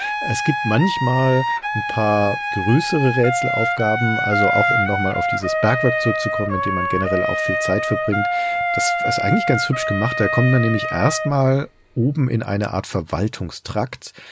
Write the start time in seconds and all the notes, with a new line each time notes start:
0.00 G#5
0.78 A#5
1.62 G#5
3.23 F5
3.78 F#5
4.32 F5
4.86 F#5
5.14 F5
5.42 D#5
6.49 C#5
7.03 D#5
8.11 F5
9.71 D#5